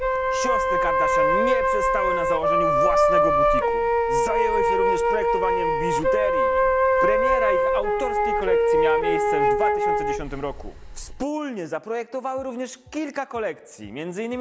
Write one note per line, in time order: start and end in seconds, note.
0.00 2.40 C5
2.41 3.61 D5
3.61 6.01 A#4
6.03 7.82 C5
7.82 8.42 G#4
8.45 9.01 A#4
9.01 10.21 G#4